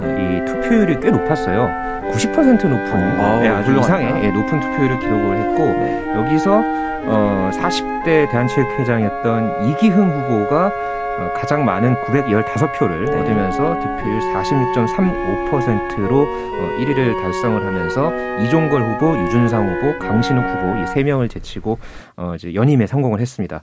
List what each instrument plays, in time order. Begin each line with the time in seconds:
0.00 tuba C4, viola C4, trumpet G4, flute E5
0.50 tuba B3
0.98 tuba A3, trumpet A4, flute F#5
2.00 tuba G3, viola D4, trumpet B4, flute G5
4.01 tuba C4, viola D#4, trumpet C5
4.99 tuba D4, viola F4, flute F5
5.53 trumpet A#4
6.01 viola D#4, tuba D#4, flute G5
6.99 tuba C4, trumpet G#4, flute G#5
8.00 tuba G#3, viola G#4, trumpet C5
8.99 tuba C#4, trumpet C#5, flute F5
13.00 tuba A3, viola C#4, flute F#5
13.49 tuba G#3
13.99 tuba F#3, viola F#4, flute A5
14.97 tuba C#4, viola F4, flute G#5
16.00 tuba A#3, viola F#4, flute A#5
16.50 tuba G#3, trumpet B4
17.00 tuba F#3, trumpet C#5
17.49 trumpet A#4
18.01 tuba B3, trumpet D#5, flute G#5
19.00 tuba C#4, viola F4, trumpet C#5
19.51 trumpet B4
19.98 tuba F#3, viola C#4, trumpet A#4, flute F#5